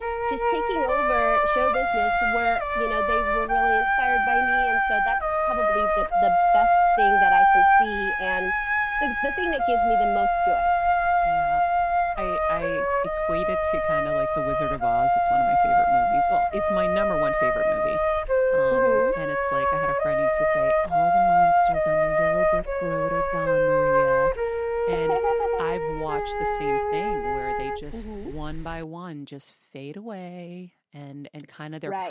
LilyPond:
\new Staff \with { instrumentName = "flute" } { \time 4/4 \tempo 4 = 69 ais'4 d''4 f''4 d''4 | g''2 dis''4 f''4 | g''4 gis''2 f''4~ | f''2 dis''8 cis''8 dis''4~ |
dis''4 f''2 dis''4~ | dis''4 c''4 cis''4 dis''4 | f''4 dis''4 cis''4 c''4 | ais'2 gis'2 | }